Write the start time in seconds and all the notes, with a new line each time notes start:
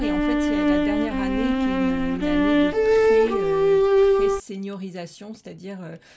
0.00 D4
1.09 C4
2.20 D4
2.72 A4
3.29 G4